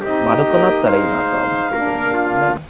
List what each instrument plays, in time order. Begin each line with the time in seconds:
0.00 double bass C4, saxophone D#4, trumpet G4, clarinet D#5
0.46 double bass A#3
0.86 double bass G#3, trumpet C5, clarinet F5
1.72 double bass A#3, saxophone D4, trumpet A#4
2.13 trumpet F4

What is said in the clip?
う丸くなったらいいなとは思ってるんですよね。